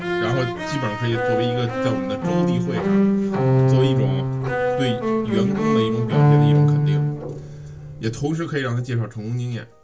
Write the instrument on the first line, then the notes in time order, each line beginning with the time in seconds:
double bass
0.00 F4
0.56 D#4
1.12 B3
1.69 C4
2.22 F3
2.81 G3
3.35 C3
4.47 B3
5.01 A3
5.29 G3
5.57 A3
6.11 D3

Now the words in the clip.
然后基本上可以作为一个在我们的周例会上，作为一种对员工的一种表现的一种肯定，也同时可以让他介绍成功经验。